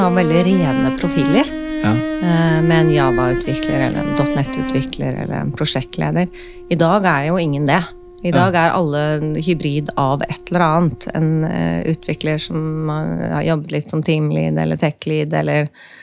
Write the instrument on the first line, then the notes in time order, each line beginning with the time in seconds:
viola
0.00 A#3
0.48 C4
1.01 C#4
1.46 D#4
2.46 F4
3.44 D#4
3.94 D4
4.44 C4
4.90 F4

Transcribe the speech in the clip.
Det var veldig rene profiler. ja. Uh, med en Java-utvikler eller en .NET-utvikler eller en prosjektleder. I dag er jo ingen det. I dag er alle hybrid av et eller annet. En eh, utvikler som har jobbet litt som teamlead eller tech-lead eller